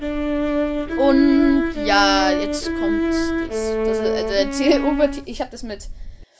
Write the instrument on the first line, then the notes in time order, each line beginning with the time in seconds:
viola
0.00 D4
0.89 E4
1.75 D4
2.64 E4
3.49 A3
4.36 C#4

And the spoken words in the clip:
Und ja, jetzt kommt das. das also ich habe das mit